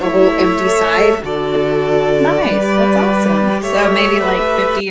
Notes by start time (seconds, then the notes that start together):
0.00 A3 E4 C#5 E5
0.66 A4
1.21 D3 F#4 A4 D5
2.41 G3 G4 B4
3.61 A3 C#5 E5
4.20 B4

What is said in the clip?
a whole empty side. nice. That's awesome. So maybe like 50